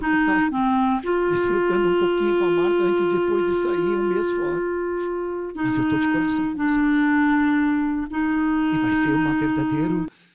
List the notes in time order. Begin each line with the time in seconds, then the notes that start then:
0.01 D#4
0.50 C4
1.03 F4
5.55 D#4
6.55 D4
8.10 D#4